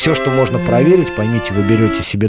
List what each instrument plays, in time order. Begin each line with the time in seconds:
0.00 cello C4, viola G4, violin C5 E5
0.48 cello F3, viola F4, violin A5
1.03 cello F4
1.30 violin D5
1.52 cello C#4, viola E4, violin E5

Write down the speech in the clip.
все, что можно проверить, поймите, вы берете себе